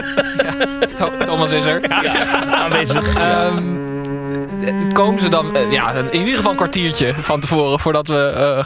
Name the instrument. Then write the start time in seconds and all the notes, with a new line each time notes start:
cello
0.00 C#4
0.92 C4
1.80 C#4
2.71 G#3
3.62 C#3
4.48 G3
5.35 G#3
5.84 A#3
6.28 C#4
6.74 A#3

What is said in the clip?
ja, Tho- Thomas is er. Aanwezig. Ehm, komen ze dan, eh, ja, in ieder geval een kwartiertje van tevoren voordat we eh,